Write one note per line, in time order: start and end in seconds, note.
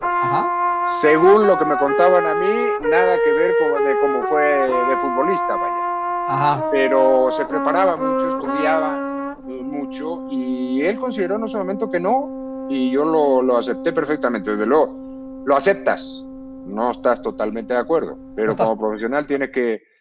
0.02 1.41 F4
1.41 1.87 F#4
1.87 2.80 G#4
2.83 3.75 A#4
3.75 4.21 G#4
4.21 4.68 F#4
4.70 6.55 F4
6.55 7.48 D#4
7.48 7.95 C#4
7.96 8.42 C4
8.45 9.36 C#4
9.36 19.65 C4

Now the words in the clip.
Ajá. Según lo que me contaban a mí, nada que ver con, de cómo fue de futbolista, vaya. Ajá. Pero se preparaba mucho, estudiaba eh, mucho y él consideró en ese momento que no, y yo lo, lo acepté perfectamente. Desde luego, lo aceptas, no estás totalmente de acuerdo, pero como profesional tienes que,